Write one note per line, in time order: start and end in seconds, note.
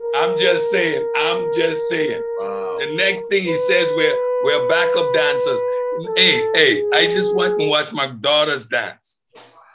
0.00 3.45 A#4
3.45 6.04 B4
6.04 6.62 A4
6.62 7.75 G#4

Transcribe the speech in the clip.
I'm just saying. I'm just saying. Wow. The next thing he says, we're we're backup dancers. Hey, hey, I just went and watched my daughters dance.